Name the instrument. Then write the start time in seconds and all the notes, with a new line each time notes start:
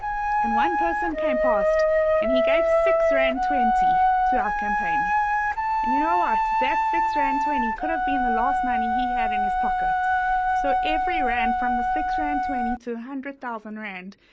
flute
0.00 G#5
1.12 D#5
2.22 E5
3.33 F#5
4.42 G#5
5.55 A5
7.78 F#5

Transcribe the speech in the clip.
And one person came past and he gave six rand twenty to our campaign. And you know what? That six rand twenty could have been the last money he had in his pocket. So every rand from the six rand twenty to hundred thousand rand